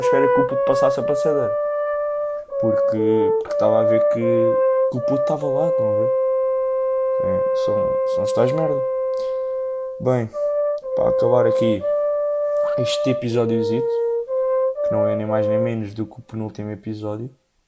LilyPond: \new Staff \with { instrumentName = "horn" } { \time 4/4 \tempo 4 = 122 b'4 cis''4 d''2~ | d''4 cis''4 a'4 d''4~ | d''8 c''4. d''4 c''4~ | c''1~ |
c''1~ | c''4 d''4 c''2 | d''2. ais'4~ | ais'4 c''4 d''4 c''4 | }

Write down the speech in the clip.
espera que o puto passasse a passadeira. Porque, porque estava a ver que, que o puto estava lá, estão a ver? É, são, são tais merda. Bem, para acabar aqui este episódiozito, que não é nem mais nem menos do que o penúltimo episódio.